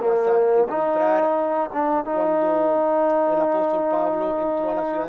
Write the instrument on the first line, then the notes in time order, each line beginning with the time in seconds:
trombone
0.00 A#3
0.69 D#4
1.72 D4
2.04 D#4